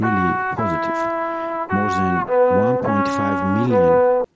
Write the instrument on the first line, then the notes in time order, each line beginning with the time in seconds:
trombone
0.02 F#4
0.57 E4
1.69 F#4
2.26 B3
2.85 C#4
3.69 B3